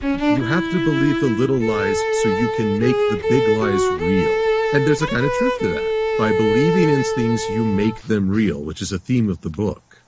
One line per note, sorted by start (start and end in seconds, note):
0.01 0.19 C#4
0.19 0.39 D4
0.39 1.59 E4
1.60 2.79 A4
2.79 3.19 G#4
3.22 3.61 A4
3.61 3.98 F#4
3.98 4.98 A4
5.00 5.07 B4
5.07 5.17 C#5
5.19 5.58 B4
5.58 7.98 A4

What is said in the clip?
you have to believe the little lies so you can make the big lies real. And there's a kind of truth to that. By believing in things, you make them real, which is a theme of the book.